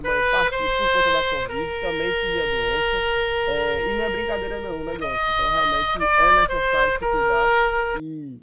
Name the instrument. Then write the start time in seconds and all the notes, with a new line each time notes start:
oboe
0.04 B4
0.51 C5
1.48 A#4
5.00 D#5
5.99 D5
6.49 C5
7.01 A#4